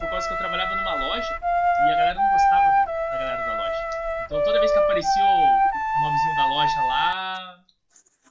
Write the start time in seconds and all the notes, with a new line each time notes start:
0.00 E5
1.41 F5
2.16 G5
2.86 E5
4.30 D5
5.01 G5
5.71 A5